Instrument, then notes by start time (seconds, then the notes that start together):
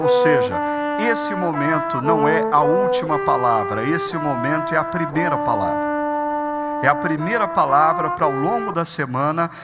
trombone
0.01 B3
0.50 D4
1.53 E4
2.03 A3
2.59 B3
3.08 G4
4.11 E4
5.15 D4
7.18 E4
7.67 F4
8.21 G4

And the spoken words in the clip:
Ou seja, esse momento não é a última palavra, esse momento é a primeira palavra. É a primeira palavra para ao longo da semana